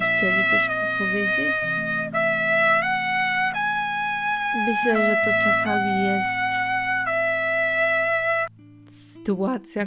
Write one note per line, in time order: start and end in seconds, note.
0.00 0.68 E5
0.68 2.10 D#5
2.13 2.82 E5
2.82 3.52 F#5
3.54 4.94 G#5
4.94 5.65 E5
5.65 7.06 F#5
7.06 8.47 E5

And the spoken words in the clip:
chcielibyśmy powiedzieć Myślę, że to czasami jest sytuacja,